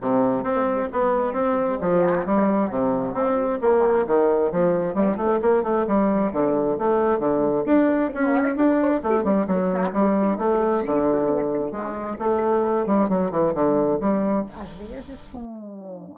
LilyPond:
\new Staff \with { instrumentName = "bassoon" } { \time 4/4 \tempo 4 = 133 c4 c'4 b4 c'4 | f4 g4 c4 c'4 | ais4 dis4 f4 g8 a8 | ais8 a8 g4 d4 a4 |
d4 d'4 cis'4 d'4 | a8 g8 fis4 g4 a4 | d2 gis4 a4~ | a8 g8 fis8 e8 d4 g4 | }